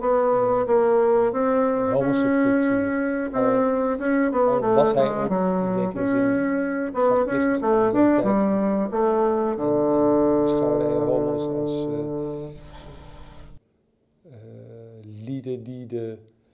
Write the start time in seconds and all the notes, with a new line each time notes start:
0.00 B3
0.66 A#3
1.32 C4
1.98 C#4
3.32 C4
3.98 C#4
4.31 B3
4.60 A3
4.97 G#3
5.28 F#3
5.93 C#4
6.93 B3
7.25 C#4
7.61 A3
7.92 D4
8.23 G3
8.91 A3
9.56 D3